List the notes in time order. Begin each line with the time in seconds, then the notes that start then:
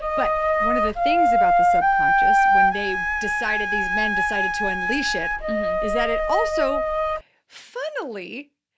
0.00 D#5
0.95 F5
1.81 G5
2.70 G#5
5.40 D#5